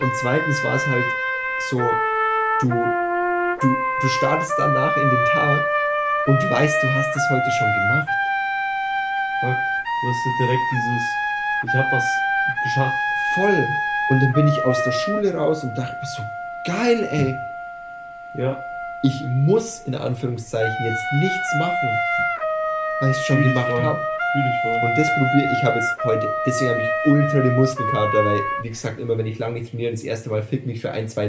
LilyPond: \new Staff \with { instrumentName = "trumpet" } { \time 4/4 \tempo 4 = 67 c''2 a'4 f'4 | c''4 d''2 dis''4 | f''4 g''2 ais''4 | gis''4 g''4 gis''2 |
dis''4 f''2.~ | f''2. fis''4 | f''4 dis''2 f''4~ | f''4 dis''2 cis''4 | }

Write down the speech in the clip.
und zweitens war es halt so, du, du, du startest danach in den Tag und weißt, du hast es heute schon gemacht. Fakt. Du hast direkt dieses, ich habe was geschafft. Voll. Und dann bin ich aus der Schule raus und dachte mir so, geil, ey. Ja. Ich muss in Anführungszeichen jetzt nichts machen, weil ich es schon gemacht habe. Fühle ich voll. Und das probiere ich, habe jetzt heute, deswegen habe ich ultra die Muskelkater, weil, wie gesagt, immer wenn ich lange nicht trainiere, das erste Mal fick mich für ein, zwei